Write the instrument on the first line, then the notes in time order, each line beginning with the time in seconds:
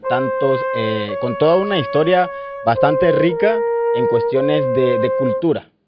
horn
0.02 C5
1.08 C#5
2.73 C5
3.28 A#4
4.34 C5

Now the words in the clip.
tantos, eh, con toda una historia bastante rica en cuestiones de, de cultura.